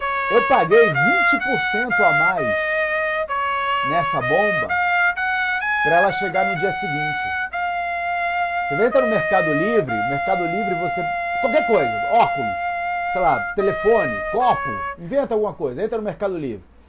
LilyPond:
\new Staff \with { instrumentName = "trumpet" } { \time 4/4 \tempo 4 = 128 cis''4. dis''8 f''4 fis''4 | f''4 dis''2 cis''4~ | cis''4 dis''4 f''4 fis''4 | gis''4 fis''8 f''8 fis''2 |
f''2. dis''4~ | dis''4 f''2.~ | f''1~ | f''4 dis''4.~ dis''16 cis''4~ cis''16 | }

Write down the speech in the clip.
eu paguei 20% a mais nessa bomba para ela chegar no dia seguinte. Você entra no Mercado Livre, Mercado Livre você. qualquer coisa, óculos, sei lá, telefone, copo, inventa alguma coisa, entra no Mercado Livre.